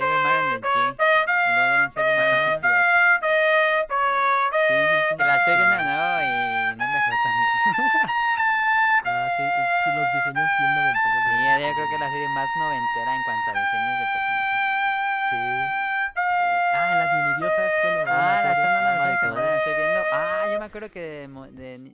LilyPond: \new Staff \with { instrumentName = "trumpet" } { \time 4/4 \tempo 4 = 93 c''4 cis''8 dis''8 f''4 dis''4 | f''4 dis''4 cis''4 dis''4 | f''4 g''4. gis''8 ais''4 | a''8 ais''8 a''4 f''2 |
g''4 a''4 ais''2~ | ais''4 g''2.~ | g''4 f''2 dis''4 | f''2 dis''2 | }